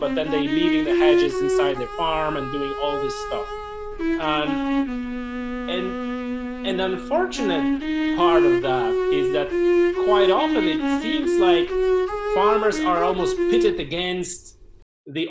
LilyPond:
\new Staff \with { instrumentName = "viola" } { \time 4/4 \tempo 4 = 139 c'8 cis'8 dis'4 f'4 fis'4 | gis'1~ | gis'4~ gis'16 e'8 dis'8 cis'4 b8.~ | b1~ |
b4 cis'4 dis'4 f'4 | fis'2 f'4 fis'4 | dis'4 cis'8 dis'8 f'4 fis'4 | gis'4. dis'8 gis'8 fis'8 f'4 | }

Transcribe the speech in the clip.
but then they leaving the hedges inside their farm and doing all this stuff. Um, and an unfortunate part of that is that quite often it seems like farmers are almost pitted against the